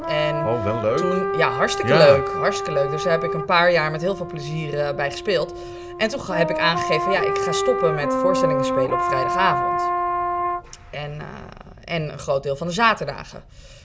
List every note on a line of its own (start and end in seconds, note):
0.00 0.87 E4
0.87 3.46 G4
3.46 6.29 F4
6.29 6.72 D#4
6.72 7.16 F4
7.17 8.00 G4
8.00 8.87 C4
8.89 10.63 F4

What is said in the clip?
En Oh, wel leuk. toen, ja, hartstikke Ja. leuk. Hartstikke leuk. Dus daar heb ik een paar jaar met heel veel plezier bij gespeeld. En toen heb ik aangegeven, ja, ik ga stoppen met voorstellingen spelen op vrijdagavond. En, en een groot deel van de zaterdagen.